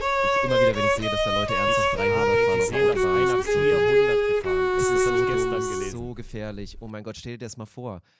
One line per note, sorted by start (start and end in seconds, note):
0.00 0.48 C#5
0.48 0.73 C5
0.74 0.98 C#5
1.02 1.48 D#5
1.48 1.96 C#5
1.96 2.69 A#4
2.73 2.95 G#4
2.95 3.44 F#4
3.45 4.43 G#4
4.44 5.90 F#4